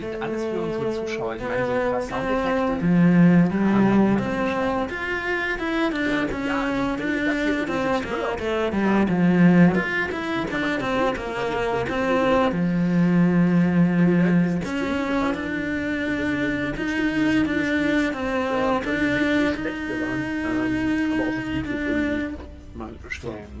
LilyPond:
\new Staff \with { instrumentName = "cello" } { \time 4/4 \tempo 4 = 86 a2 b4 c'4 | f4 g4 c'4 f'4 | e'8 d'8 cis'4 d'4 c'8 ais8 | a8 g8 f4 f'8 e'8 d'8 c'8 |
ais4 c'4 f2~ | f4 cis'4 d'2 | dis'4 d'4 c'4 d'4 | dis'2. d'4 | }